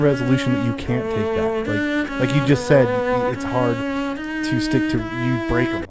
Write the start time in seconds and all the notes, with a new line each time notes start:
0.00 C#4
0.86 A3
1.65 D4
2.08 C#4
2.50 B3
3.34 C#4
4.16 D#4
4.98 E4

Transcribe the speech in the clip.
resolution that you can't take back. Like, like you Mhm. just said, it's hard to stick to. You break them